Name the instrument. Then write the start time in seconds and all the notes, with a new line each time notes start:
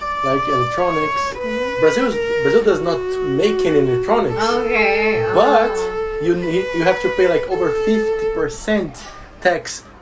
viola
0.00 D5
0.78 C#5
1.34 B4
2.11 A#4
2.67 F#4
4.29 A4
6.42 B4
7.50 A4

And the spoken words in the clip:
like electronics, Mhm. Brazil Brazil does not make any electronics. Okay. But ah. you need you have to pay like over fifty percent tax